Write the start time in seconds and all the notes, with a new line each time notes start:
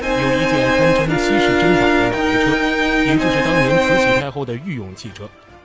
0.00 C4 D#4 C5 G#5
1.06 D4 F4 A#4 F5
2.11 D#4 G5
3.17 C4 C5 G#5
3.69 G5